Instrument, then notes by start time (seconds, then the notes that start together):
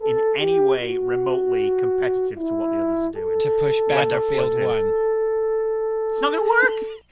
horn
0.00 A4
0.38 G4
0.81 F#4
2.35 E4
3.14 A4